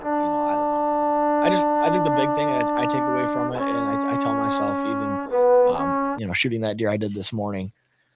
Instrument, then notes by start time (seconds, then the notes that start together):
trombone
0.00 D4
3.58 C#4
5.29 B3
5.77 C#4